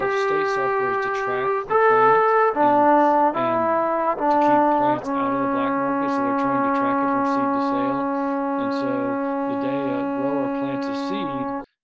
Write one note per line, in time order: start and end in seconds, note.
0.00 1.65 G4
1.69 2.53 A4
2.54 3.33 D4
3.33 4.17 E4
4.17 5.00 D4
5.01 11.64 C#4